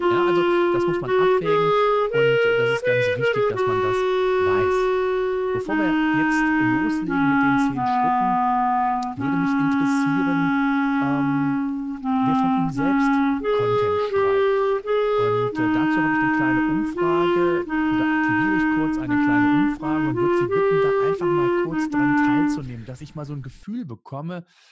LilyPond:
\new Staff \with { instrumentName = "clarinet" } { \time 4/4 \tempo 4 = 85 f'4. fis'8 gis'4 ais'4 | b'8 ais'16 gis'16 fis'2. | dis'2 cis'4 b4~ | b4 cis'2.~ |
cis'4 c'4 cis'4 gis'4 | g'4 gis'4 dis'2 | f'4 dis'2 d'4 | dis'8 f'8 g'4 f'8. dis'16 d'4 | }